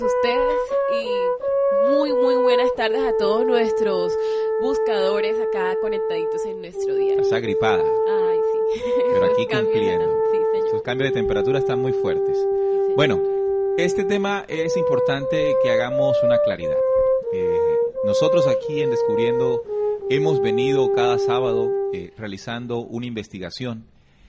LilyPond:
\new Staff \with { instrumentName = "horn" } { \time 4/4 \tempo 4 = 87 b'4 cis''8 b'8 cis''4 b'4 | a'1~ | a'4.~ a'16 g'4 a'4~ a'16~ | a'8. b'4 a'2 g'16~ |
g'1~ | g'4 b'4 c''4 d''4 | c''4 ais'4 c''4 ais'4~ | ais'8 gis'8 g'2. | }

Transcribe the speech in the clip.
ustedes? Y muy, muy buenas tardes a todos nuestros buscadores acá conectaditos en nuestro día. Está gripada. Ay, sí. Pero aquí cumpliendo. Sí, señor. Cambios de temperatura están muy fuertes. bueno, este tema es importante que hagamos una claridad. Eh, nosotros aquí en Descubriendo hemos venido cada sábado eh, realizando una investigación